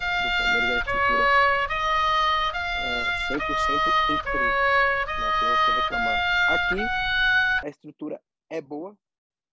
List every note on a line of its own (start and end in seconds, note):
0.00 0.84 F5
0.86 1.69 C#5
1.69 2.53 D#5
2.53 3.38 F5
3.38 4.23 D#5
4.25 5.07 C#5
5.07 5.91 D#5
5.91 6.75 F5
6.77 7.61 F#5